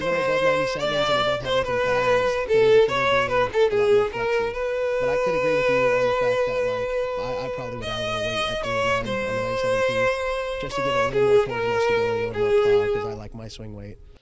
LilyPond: \new Staff \with { instrumentName = "violin" } { \time 4/4 \tempo 4 = 146 c''2 d''4. c''8 | b'2 a'4 cis''4 | b'8 a'8 gis'4 ais'4 b'4~ | b'1~ |
b'2. dis''4~ | dis''4 cis''4 c''2~ | c''2 cis''4 gis'4 | ais'2 gis'2 | }